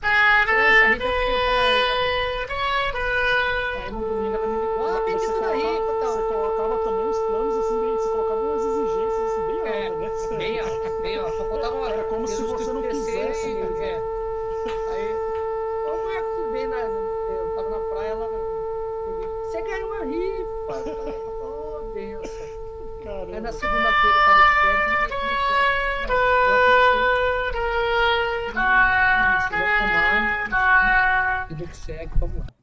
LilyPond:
\new Staff \with { instrumentName = "oboe" } { \time 4/4 \tempo 4 = 61 gis'8 a'8 b'4. cis''8 b'4 | a'1~ | a'1~ | a'1~ |
a'1~ | a'1 | d''4. cis''4 b'4. | ais'4 fis'4 gis'4 fis'4 | }